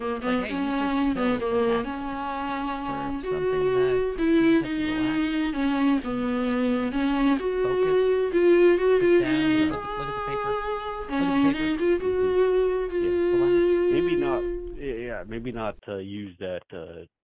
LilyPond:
\new Staff \with { instrumentName = "viola" } { \time 4/4 \tempo 4 = 130 ais8 b8 cis'4. b8 ais4 | cis'2. fis'4~ | fis'4 e'4 dis'2 | cis'4 b2 cis'4 |
fis'2 f'4 fis'8 f'8 | dis'4 gis'2. | cis'4 dis'8 f'8 fis'2 | f'1 | }